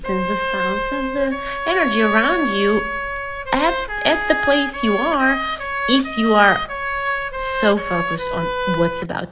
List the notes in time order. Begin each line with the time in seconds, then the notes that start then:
0.03 C5
1.30 C#5
3.45 C5
3.87 G#4
4.72 C#5
5.19 D#5
5.58 C#5
6.03 D#5
6.68 C#5
7.31 C5
7.76 C#5
8.18 B4